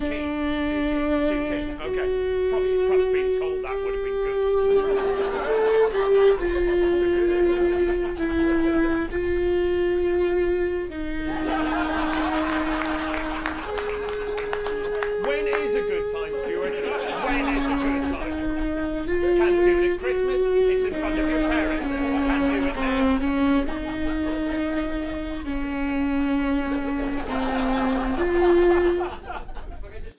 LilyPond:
\new Staff \with { instrumentName = "viola" } { \time 4/4 \tempo 4 = 66 d'2 fis'2 | g'2 a'8 g'8 f'4~ | f'4 e'4 f'2 | dis'2. gis'4~ |
gis'2. cis'4 | dis'4 f'4 fis'4 dis'4 | cis'4 c'8 cis'8 dis'2 | cis'2 c'4 f'4 | }